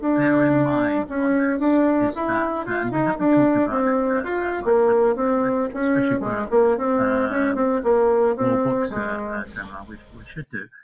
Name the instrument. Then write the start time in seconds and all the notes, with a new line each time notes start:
bassoon
0.00 D4
1.08 C#4
1.59 D4
2.15 E4
2.65 F4
2.91 D#4
3.18 D4
3.70 C4
4.23 F4
4.64 A#3
5.15 C4
5.73 C#4
6.20 G#3
6.50 A#3
6.77 C4
7.29 C#4
7.55 C4
7.83 A#3
8.36 C4
8.89 G#3